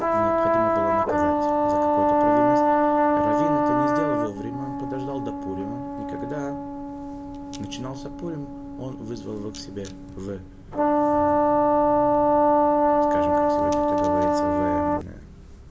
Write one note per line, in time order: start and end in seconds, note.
0.00 1.07 E4
1.08 4.29 D4
4.29 10.72 C#4
10.73 15.01 D4